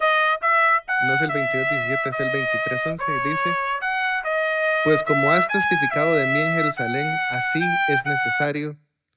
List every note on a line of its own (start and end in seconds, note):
0.00 0.40 D#5
0.41 0.83 E5
0.87 1.28 F#5
1.28 2.11 E5
2.11 2.96 D#5
2.98 3.81 C#5
3.81 4.23 F#5
4.24 5.05 D#5
5.05 5.48 E5
5.48 5.90 G#5
5.90 6.75 E5
6.76 7.60 F#5
7.60 8.02 G5
8.05 8.46 F#5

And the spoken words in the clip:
No es el 22.17, es el 23.11 y dice, pues como has testificado de mí en Jerusalén, así es necesario